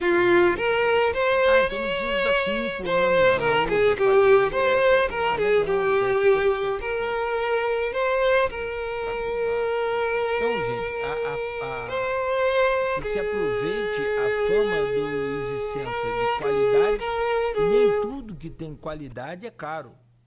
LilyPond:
\new Staff \with { instrumentName = "violin" } { \time 4/4 \tempo 4 = 106 f'4 ais'4 c''4 cis''4~ | cis''4 c''4 ais'8 gis'8 g'4 | c''4 ais'8 gis'8 g'2 | ais'2 c''4 ais'4~ |
ais'1~ | ais'4 c''2 gis'4~ | gis'1 | ais'4 gis'4 ais'4 gis'4 | }